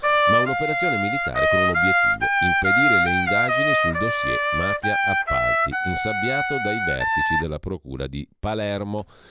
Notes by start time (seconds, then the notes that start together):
0.02 D5
0.45 F5
1.34 D#5
1.74 F5
2.20 G5
2.63 F5
3.06 G5
3.26 F5
3.48 D#5
3.94 D5
4.82 G5
5.26 E5
5.71 F#5
6.99 A5